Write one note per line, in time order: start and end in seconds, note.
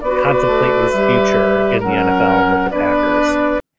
0.00 0.46 B3
0.00 0.95 F#4
0.00 1.79 B4
0.00 0.90 D5
0.46 0.90 A3
0.90 1.82 G3
0.90 1.83 G4
0.90 1.80 E5
1.79 2.72 F#3
1.79 2.71 C#4
1.79 2.69 A#4
1.79 2.70 F#5
2.70 3.60 B3
2.70 3.60 D4
2.70 3.60 B4
2.70 3.60 D5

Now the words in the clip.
contemplate his future in the NFL and with the Packers.